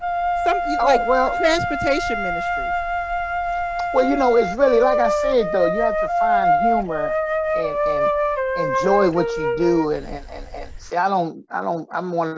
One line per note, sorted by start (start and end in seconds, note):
0.00 4.56 F5
4.59 5.35 D5
5.35 6.07 D#5
6.07 6.83 F5
6.87 7.62 D#5
7.62 8.35 D5
8.35 9.11 C5
9.14 9.90 A#4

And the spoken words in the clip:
Some Oh, like well- transportation ministry. Well, you know, it's really like I said though, you have to find humor and and enjoy what you do and and and, and see I don't I don't I'm one